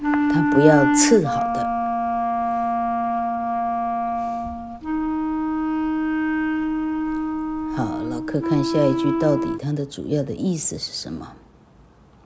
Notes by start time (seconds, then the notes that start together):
0.00 D4
1.21 A#3
4.81 D#4
8.38 E4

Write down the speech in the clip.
他不要次好的。好，老客看下一句，到底它的主要的意思是什么？